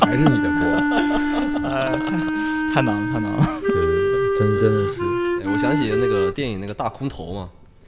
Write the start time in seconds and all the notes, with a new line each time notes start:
0.00 D4
1.83 D#4
3.61 G4
4.96 F4
5.42 D4
5.88 G4